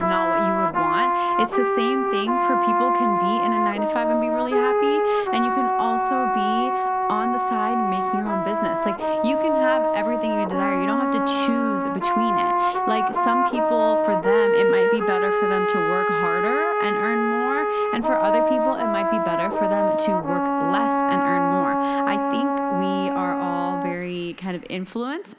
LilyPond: \new Staff \with { instrumentName = "trombone" } { \time 4/4 \tempo 4 = 80 e'4 f'4 g'4 f'4~ | f'4 dis'4 gis'4 fis'4~ | fis'2. e'4 | dis'2 cis'2 |
f'4 fis'8 f'8 dis'4 ais'4 | gis'1 | dis'4 e'4 dis'4 cis'4~ | cis'1 | }